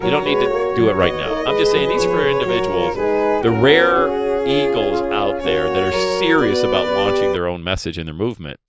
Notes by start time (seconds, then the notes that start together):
0.00 F#3 F#4 A#4 C#5
0.23 G#3 B4
0.49 A#3 C#5
0.76 F#3
0.99 B3 D#5
1.25 A#3 D#4
1.45 G#3 G#4 B4
1.72 F#3
1.96 F3 C#5
2.22 C#3
2.43 F#3 F#4 A#4
2.69 F4
2.94 G#3 D#4 G#4 B4
3.41 A#3 C#4 F#4 A#4
3.69 B3
3.94 C#4 G#4
4.43 F4
5.39 A#3 F#4 C#5
5.90 F#3 F#4 A#4
6.37 B3 B4 D5
6.89 G4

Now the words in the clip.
You don't need to do it right now. I'm just saying these are for individuals, the rare eagles out there that are serious about launching their own message and their movement.